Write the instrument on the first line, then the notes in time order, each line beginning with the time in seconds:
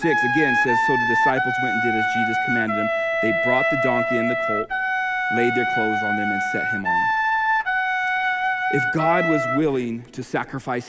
trumpet
0.00 G#5
0.66 A5
1.35 F#5
2.67 E5
4.69 F#5
6.84 A5
7.65 F#5
8.97 E5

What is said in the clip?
6 again says So the disciples went and did as Jesus commanded them. They brought the donkey and the colt, laid their clothes on them, and set him on. If God was willing to sacrifice